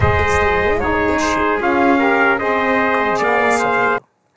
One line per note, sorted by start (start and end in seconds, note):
0.00 1.59 G#3
0.00 0.80 G#4
0.00 0.78 C5
0.00 0.80 D#5
0.80 1.58 D#4
0.80 1.98 G#4
0.80 1.20 C#5
1.20 1.60 C5
1.58 2.40 C#4
1.58 1.97 F4
1.58 2.38 F5
1.97 2.37 G4
1.97 2.38 A#4
2.38 3.19 C4
2.38 3.98 G#4
2.38 3.18 C5
2.38 3.18 D#5
3.18 3.98 A#3
3.18 3.58 D5
3.18 3.98 F5
3.59 3.98 C5